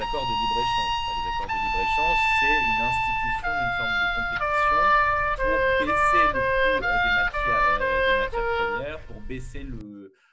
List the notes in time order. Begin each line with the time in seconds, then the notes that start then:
0.00 A#5
1.48 A5
3.43 F5
4.40 D5
5.37 C5
5.86 D5
6.33 C5
6.81 F5
7.33 D5
7.79 C5
8.32 A#4